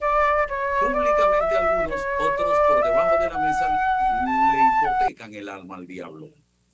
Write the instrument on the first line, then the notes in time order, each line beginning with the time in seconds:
flute
0.00 D5
0.48 C#5
0.93 D5
1.40 E5
1.89 C#5
2.37 D5
2.82 E5
3.32 F#5
4.26 A5
4.84 F#5